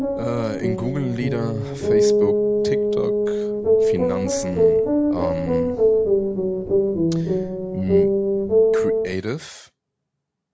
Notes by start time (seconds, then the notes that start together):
0.00 C#4
0.61 F#3
1.20 C#3
1.82 G#3
3.64 A3
3.98 B3
4.24 C#4
4.55 A3
4.86 D4
5.18 C#4
5.46 B3
5.77 A3
6.05 G3
6.36 F#3
6.69 G3
6.95 E3
7.27 F#3
7.88 G3
8.48 A3